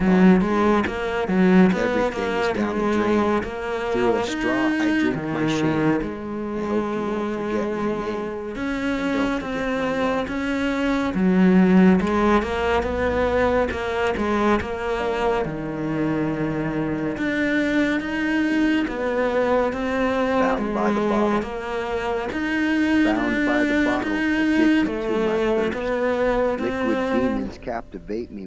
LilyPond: \new Staff \with { instrumentName = "cello" } { \time 4/4 \tempo 4 = 70 fis8 gis8 ais8 fis8 b8 ais8 gis4 | ais4 dis'4 dis4 gis4~ | gis2 cis'4 c'4 | cis'4 fis4 gis8 ais8 b4 |
ais8 gis8 ais4 dis2 | d'4 dis'4 b4 c'4 | gis4 ais4 dis'4 d'4 | dis'4 a4 b4 c'4 | }